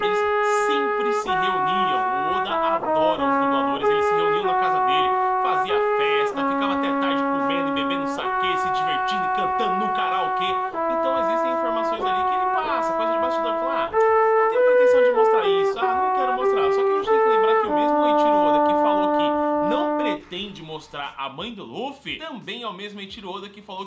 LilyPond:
\new Staff \with { instrumentName = "trombone" } { \time 4/4 \tempo 4 = 95 gis'2 fis'2 | e'8 dis'8 cis'4 gis'4 fis'4~ | fis'4 gis'4 cis'2~ | cis'4 fis'2.~ |
fis'4 e'2 fis'4 | e'2 a'4 b'4 | a'8 g'8 fis'4 g'4 a'4 | d'1 | }